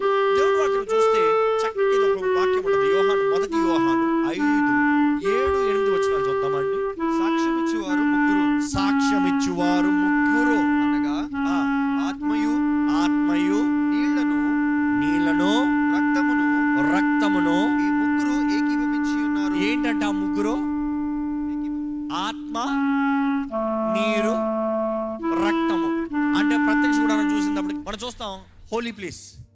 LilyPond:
\new Staff \with { instrumentName = "clarinet" } { \time 4/4 \tempo 4 = 69 g'4 a'4 g'8 fis'8 g'4 | e'4 d'4 g'2 | e'4 d'4 cis'4 d'4~ | d'4 cis'4 d'2~ |
d'1~ | d'1~ | d'2 cis'4 a4~ | a4 e'4 d'2 | }